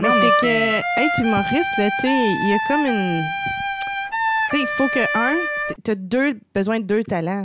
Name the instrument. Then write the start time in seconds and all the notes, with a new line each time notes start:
trumpet
0.02 D5
0.42 E5
0.81 F5
1.23 G5
2.05 A5
2.86 G5
4.11 A5
4.49 D5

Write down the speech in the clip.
Mais c'est que, être humoriste, là, tu sais, il y a comme une sais, il faut que, un, tu as deux, besoin de deux talents.